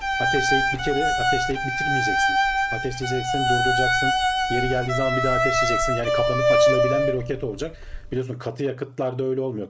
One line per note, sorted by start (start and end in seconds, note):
0.00 0.75 G5
0.78 1.53 F#5
1.54 3.01 G5
3.01 4.88 F#5
4.88 6.01 E5
6.04 7.17 D5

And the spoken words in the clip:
ateşleyip bir kere ateşleyip bitirmeyeceksin. Ateşleyeceksin, durduracaksın. Yeri geldiği zaman bir daha ateşleyeceksin. Yani kapanıp açılabilen bir roket olacak. Biliyorsun katı yakıtlarda öyle olmuyor.